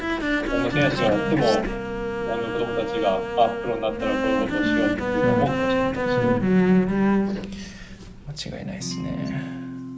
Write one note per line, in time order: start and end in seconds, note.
0.00 0.21 E4
0.21 0.44 D4
0.46 0.70 C#4
0.71 0.94 D4
0.95 1.12 C4
1.12 1.36 A#3
1.39 1.63 A3
1.65 4.00 A#3
4.00 4.47 C4
4.49 4.97 D4
4.98 5.46 B3
5.46 5.94 C4
5.95 6.40 B3
6.40 6.87 F#3
6.87 7.35 G3